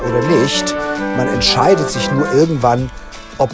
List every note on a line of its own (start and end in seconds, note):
0.00 0.25 A3
0.00 0.49 E4
0.00 0.73 A4
0.00 0.48 C5
0.25 0.49 G3
0.49 0.73 F#3
0.49 1.44 D4
0.49 0.97 D5
0.73 0.96 D3
0.73 0.99 F#4
0.96 1.67 G3
0.96 1.46 G4
0.96 1.44 B4
1.44 1.68 B3
1.44 1.92 D4
1.44 1.92 G4
1.68 1.93 F3
1.68 1.89 A3
1.89 2.40 E3
1.89 2.37 G3
1.89 2.16 G4
1.89 2.40 C5
2.16 2.40 F4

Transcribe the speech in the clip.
oder nicht. Man entscheidet sich nur irgendwann, ob